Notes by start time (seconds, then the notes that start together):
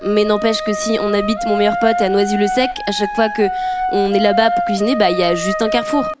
0.00 D#5
1.36 F5
2.04 F#5
2.74 G#5
3.39 F#5
4.10 F5
4.78 D#5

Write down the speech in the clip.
Mais n'empêche que si on habite mon meilleur pote à Noisy-le-Sec, à chaque fois que on est là-bas pour cuisiner, bah il y a juste un carrefour.